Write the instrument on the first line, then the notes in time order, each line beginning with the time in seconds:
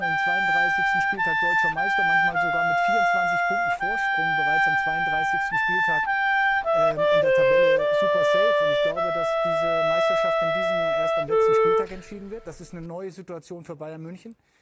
clarinet
0.00 G5
1.16 A5
1.75 G5
2.33 F5
3.79 G5
5.51 A5
6.06 G5
6.63 E5
6.96 D5
7.22 C5
7.78 D5
8.95 E5
11.28 A4